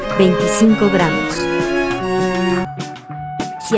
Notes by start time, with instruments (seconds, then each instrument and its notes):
0.00 cello G#3, viola G#4, violin C5 D#5
0.67 cello A#3, viola C#4, violin C#5 F#5
1.03 viola D#4
1.34 cello C#4, viola F4, violin B4 G#5
1.68 violin C#5
1.98 cello F#3, viola F#4, violin A#5
2.32 viola F4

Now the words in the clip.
25 gramos. Si